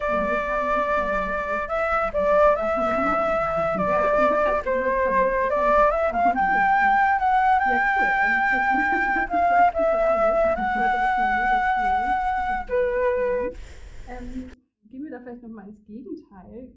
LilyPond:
\new Staff \with { instrumentName = "flute" } { \time 4/4 \tempo 4 = 142 d''1 | e''4 d''4 e''2~ | e''4 d''2 c''4~ | c''4 d''4 e''8 f''8 g''4~ |
g''4 fis''4 g''2~ | g''2 f''4 e''4~ | e''4 fis''2.~ | fis''2 b'2 | }